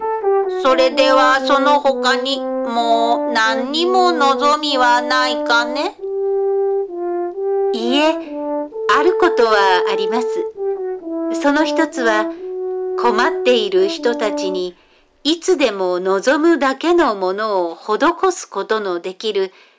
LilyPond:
\new Staff \with { instrumentName = "horn" } { \time 4/4 \tempo 4 = 131 a'8 g'8 fis'8 e'8 d'4 c'4 | b4 c'4 d'4. c'8 | b2 d'2~ | d'4 g'2 f'4 |
g'4 f'8 e'8 d'4 a'4~ | a'2. g'8 fis'8 | e'4 d'4 e'4 fis'4~ | fis'2 e'8 d'4. | }